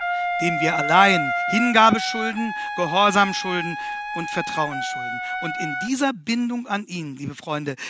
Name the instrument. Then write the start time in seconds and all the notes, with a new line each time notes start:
trumpet
0.00 F5
1.73 F#5
2.35 G#5
4.71 F#5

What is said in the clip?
dem wir allein Hingabe schulden, Gehorsam schulden und Vertrauen schulden. Und in dieser Bindung an ihn, liebe Freunde,